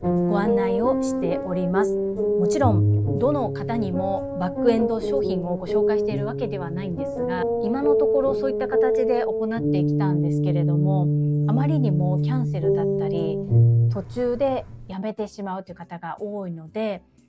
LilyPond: \new Staff \with { instrumentName = "tuba" } { \time 4/4 \tempo 4 = 138 f4 ais4 c'4 cis'4 | g4 gis4 gis,4 cis4~ | cis4 cis'4. c'8 ais8 gis8 | fis4 gis4 cis2 |
cis'8 b8 ais4 a4 gis4 | a2 d2~ | d1~ | d4 g2 ais,4 | }